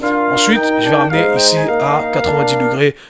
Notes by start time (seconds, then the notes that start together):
0.00 D4 F4 A#4 F5
0.54 D#4 G5
0.83 D4
1.09 G#3 D#4 C5 F5
1.36 G5
1.55 G#5
1.66 A#3 A#4 F5
2.23 D4